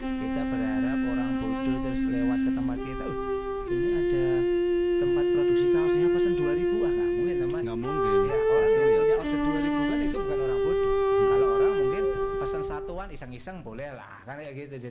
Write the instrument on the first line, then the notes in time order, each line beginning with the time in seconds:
viola
0.00 C4
2.76 G4
3.67 F4
7.84 G4
8.29 A4
9.22 D4
10.14 G4